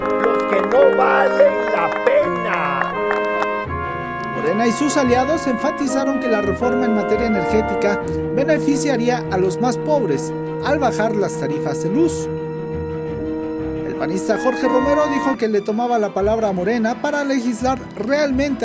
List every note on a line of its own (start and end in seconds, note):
0.00 0.71 G#3
0.00 0.73 C4
0.00 1.46 D#4
0.00 0.73 G#4
0.73 1.48 G3
0.73 1.09 A#3
0.73 1.45 A#4
1.09 2.18 D#4
1.45 2.21 G#3
1.45 6.58 G#4
1.45 2.18 C5
2.18 2.92 F3
2.18 2.91 F4
2.18 2.93 C#5
2.92 3.64 G#3
2.92 3.67 D#4
2.92 3.66 C5
3.64 5.11 C#3
3.64 5.87 F4
3.64 5.87 C#5
5.11 5.84 C#4
5.86 6.58 C4
5.86 7.33 D#4
5.86 6.60 D#5
6.58 7.30 G#3
6.58 7.31 C5
6.58 8.05 F5
7.30 8.04 A#3
7.30 8.05 D4
7.30 15.35 A#4
8.05 13.17 D#3
8.05 14.61 D#4
8.05 14.27 G5
13.18 14.64 D#4
14.30 14.62 G#5
14.61 15.35 D4
14.61 15.35 F4
14.61 15.35 A#5